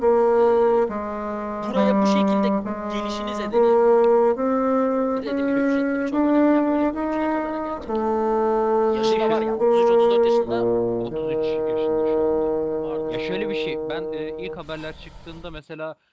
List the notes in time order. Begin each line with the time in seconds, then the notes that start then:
0.00 A#3
0.88 G#3
1.74 G3
2.64 G#3
3.51 A#3
4.35 C4
5.25 C#4
6.11 D4
6.93 D#4
7.87 A3
9.58 A#3
10.44 A#2
11.09 D#3